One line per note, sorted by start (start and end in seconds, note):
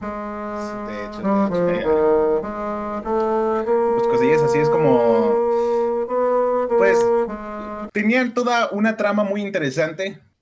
0.01 1.22 G#3
1.22 1.49 G3
1.49 1.79 F3
1.83 2.41 D#3
2.41 3.02 G#3
3.04 3.64 A3
3.65 6.07 A#3
6.07 6.67 B3
6.68 7.26 A#3
7.26 7.87 G#3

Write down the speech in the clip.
Sí, de hecho, de hecho. Yeah. Y pues cosillas así es como. Pues tenían toda una trama muy interesante,